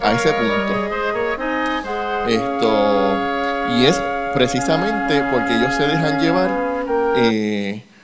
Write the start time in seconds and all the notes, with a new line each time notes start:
0.00 A#3 A#4 C#5 F5
0.24 G#3
0.46 G3 D#5
0.67 G#4
0.90 G#3 C5
1.13 A#3 C#5
1.36 C4 D#4 D#5 G#5
1.83 G#3 G#4 C5 F#5
2.29 C#4 C#5 F5
4.56 C#4 G#4
5.03 C#3
5.97 C#4
6.41 B3
6.86 A#3 A#4 G5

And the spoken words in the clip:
a ese punto. Esto, y es precisamente porque ellos se dejan llevar eh,